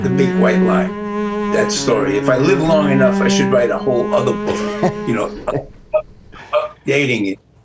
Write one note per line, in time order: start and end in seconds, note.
0.00 0.86 F#3
0.86 1.75 G#3
1.75 2.65 C#3
2.67 3.56 G3
3.56 5.35 G#3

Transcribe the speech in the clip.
The Big White Lie. That story. If I live long enough, I should write a whole other book. you know dating it.